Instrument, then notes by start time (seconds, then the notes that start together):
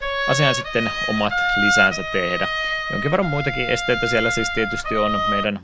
oboe
0.00 C#5
0.64 D#5
1.29 F5
1.90 D#5
3.21 F5
4.84 D#5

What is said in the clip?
asiaan sitten omat lisänsä tehdä. Jonkin verran muitakin esteitä siellä siis tietysti on. Meidän